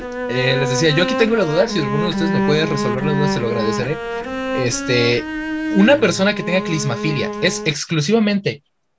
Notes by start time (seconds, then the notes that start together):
0.00 B3
0.87 C4
1.27 A#3
1.69 G#3
2.12 G3
2.55 G#3
3.00 G3
3.39 G#3
3.86 A#3
4.24 C4
4.70 C#4
5.15 D#4
5.98 G#3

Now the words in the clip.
eh, les decía, yo aquí tengo la duda. Si alguno de ustedes me puede resolver la duda, se lo agradeceré. Este, una persona que tenga clismafilia, ¿es exclusivamente